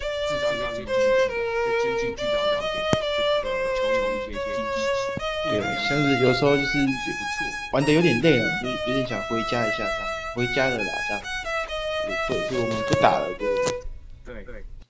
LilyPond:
\new Staff \with { instrumentName = "violin" } { \time 4/4 \tempo 4 = 139 d''2 c''4 ais'4~ | ais'4 d''4 dis''4 d''4 | c''2 cis''2 | dis''4 f''2 fis''4 |
gis''2 ais''8 gis''8 fis''4 | dis''4 e''2. | fis''4 gis''4 fis''8 e''8 dis''4 | e''8 dis''8 cis''2 b'4 | }